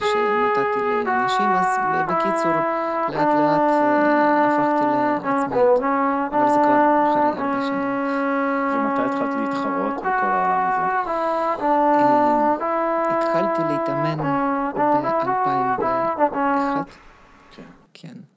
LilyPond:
\new Staff \with { instrumentName = "trombone" } { \time 4/4 \tempo 4 = 114 gis'2 fis'2 | e'2 d'2~ | d'2 cis'8 b8 cis'4 | d'2 cis'2~ |
cis'2. fis'4~ | fis'4 e'4 d'2 | e'2. cis'4 | d'8 e'8 fis'4 e'8. d'16 cis'4 | }